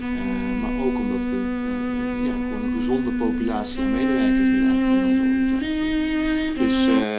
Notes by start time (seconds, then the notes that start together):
0.00 B3
3.75 C4
5.61 D#4
6.56 C4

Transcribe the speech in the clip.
Uh, maar ook omdat we uh, ja, gewoon een gezonde populatie aan medewerkers willen hebben binnen onze organisatie. Dus